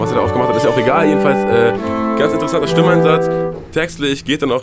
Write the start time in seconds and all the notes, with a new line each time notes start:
0.00 F#3 D4 A4 D5
0.90 G3 G4 B4
1.77 A3 C4 E4 A4
2.65 E3 B3 G4